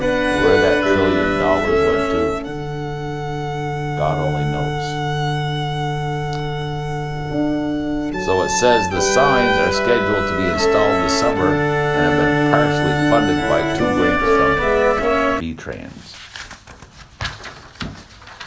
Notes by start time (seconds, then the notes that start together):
0.00 B3 D4 B4 F#5
0.41 A3
0.82 G3 E5
1.62 A3 C#4 A4
2.43 D3 D4 F#5
7.30 D4
8.11 F#3 A5
8.90 G3 B4 G5
9.73 E5
10.55 A3 C#4 A4
11.35 D3 D4 F#5
12.98 D4
13.37 C#4 E4
13.79 B3 D4 D5
14.19 A3 C#4
14.57 G#3 B3 E5
14.99 A#3 C#4 C#5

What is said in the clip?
And where that trillion dollars went to, God only knows. So it says the signs are scheduled to be installed this summer and have been partially funded by two grants from VTrans.